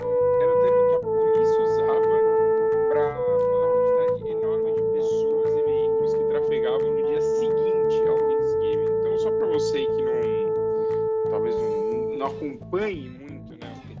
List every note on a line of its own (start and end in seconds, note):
0.00 1.03 B4
1.03 3.13 A4
3.15 4.20 B4
4.21 12.63 A4